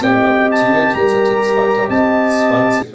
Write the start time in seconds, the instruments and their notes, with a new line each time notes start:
0.00 tuba C4, trombone G4, horn D#5, trumpet G5
0.51 trumpet A5
0.94 tuba G3, horn A#4, trumpet A#5
1.88 tuba C4, horn D#5, trumpet A5